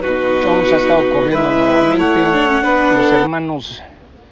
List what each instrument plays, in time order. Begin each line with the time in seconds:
0.00 bassoon B2, viola D#4, violin F#4, clarinet B4
1.30 bassoon G#3, viola E4, violin B4, clarinet E5
1.97 bassoon A3, violin C#5, clarinet F#5
2.33 viola D4
2.47 viola C#4
2.61 bassoon B3, viola D4, violin B4
2.95 violin A4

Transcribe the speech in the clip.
Jones ha estado corriendo nuevamente, los hermanos